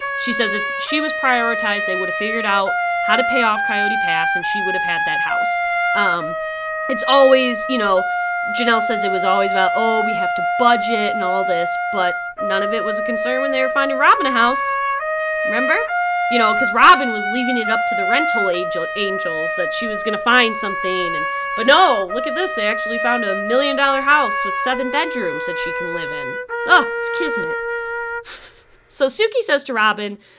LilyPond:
\new Staff \with { instrumentName = "trumpet" } { \time 4/4 \tempo 4 = 68 cis''4 dis''2 f''4 | g''4 gis''4 f''4 dis''4~ | dis''4 f''2.~ | f''2 dis''2 |
cis''4 dis''4 f''4 fis''4 | f''4 dis''2 cis''4~ | cis''4 dis''2 cis''4 | b'2 ais'2 | }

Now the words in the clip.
She says if she was prioritized, they would have figured out how to pay off Coyote Pass and she would have had that house. Um, it's always, you know, Janelle says it was always about, oh, we have to budget and all this, but none of it was a concern when they were finding Robyn a house. Remember? You know, because Robyn was leaving it up to the rental angel- angels that she was going to find something. and But no, look at this. They actually found a million dollar house with seven bedrooms that she can live in. Oh, it's kismet. so Suki says to Robyn,